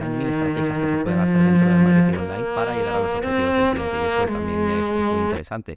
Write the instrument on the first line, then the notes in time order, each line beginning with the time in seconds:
cello
0.00 D#3
1.05 F3
2.16 A#3
3.22 C4
3.76 A#3
4.28 G#3